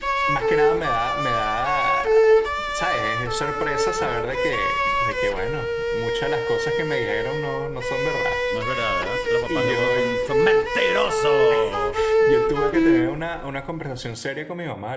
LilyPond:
\new Staff \with { instrumentName = "viola" } { \time 4/4 \tempo 4 = 146 cis''4 a'4 d''2 | cis''4 a'4 d''2 | a'2~ a'8 b'8 cis''4~ | cis''8 b'8 ais'2.~ |
ais'2. b'4~ | b'4 cis''4 b'8 ais'8 b'4~ | b'4 a'4 b'4 a'4~ | a'8 gis'8 a'4. gis'8 e'4 | }